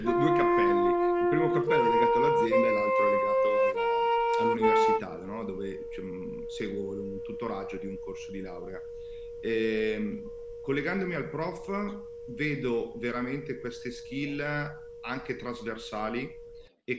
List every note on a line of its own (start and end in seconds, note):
0.03 1.66 F4
1.66 2.50 A#4
2.50 3.73 C5
3.73 4.56 A#4
4.59 5.00 A4
5.00 16.67 A#4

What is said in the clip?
due cappelli. Il primo cappello è legato all'azienda e l'altro è legato alla, all'università, no? dove cioè, seguo un tutoraggio di un corso di laurea. E, ehm, collegandomi al prof, vedo veramente queste skill anche trasversali e